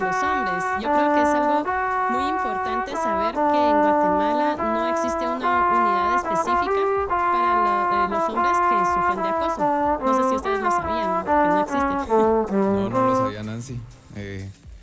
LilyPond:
\new Staff \with { instrumentName = "trombone" } { \time 4/4 \tempo 4 = 144 fis'2 d'2 | fis'2. e'4 | d'2. e'4~ | e'4 f'2 e'8 f'8 |
g'4 f'2~ f'8 e'8 | f'2 e'4 d'4 | c'4 g'8 f'8 e'4 d'4 | cis'4 a4 g4 c'4 | }